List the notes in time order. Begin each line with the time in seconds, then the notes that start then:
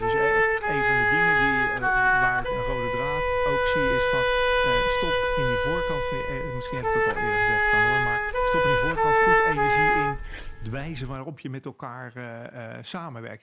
0.00 A4
0.61 G#4
1.80 F#4
2.44 B4
6.82 A4
7.15 G#4
8.33 B4
8.96 A4
9.55 G#4